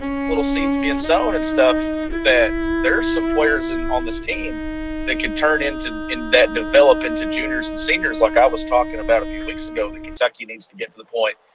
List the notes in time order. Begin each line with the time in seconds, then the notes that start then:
0.00 C#4
1.02 D#4
2.11 E4
4.30 D#4